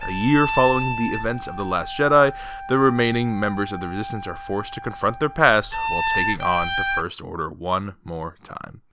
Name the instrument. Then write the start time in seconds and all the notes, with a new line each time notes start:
oboe
0.00 A5
1.28 G5
5.71 A5
6.39 G5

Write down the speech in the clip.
A year following the events of The Last Jedi, the remaining members of the Resistance are forced to confront their past while taking on the First Order one more time.